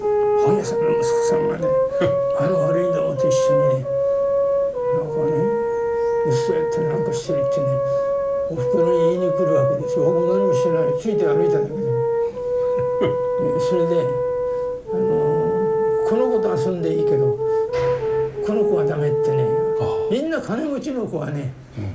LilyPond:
\new Staff \with { instrumentName = "horn" } { \time 4/4 \tempo 4 = 95 gis'4 ais'4. c''8 cis''4~ | cis''4 c''4 cis''4. b'8 | ais'2.~ ais'8 cis''8~ | cis''4. b'4 cis''4 b'8~ |
b'4. gis'4 ais'4 b'8~ | b'2.~ b'8 a'8~ | a'2~ a'8 gis'4 a'8 | b'8 a'8 gis'4 a'2 | }